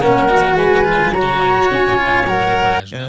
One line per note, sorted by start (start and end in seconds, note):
0.00 0.55 A#3
0.00 0.28 C#4
0.00 0.56 A#4
0.00 0.57 F#5
0.28 0.84 F#4
0.55 1.11 G#3
0.55 1.13 B4
0.55 1.13 G#5
0.84 1.12 F4
1.13 1.69 F#3
1.13 1.97 F#4
1.13 2.80 C#5
1.13 1.69 A#5
1.70 2.25 C#4
1.70 2.28 G#5
1.97 2.25 F4
2.25 2.80 F#3
2.25 2.80 A#4
2.25 2.80 F#5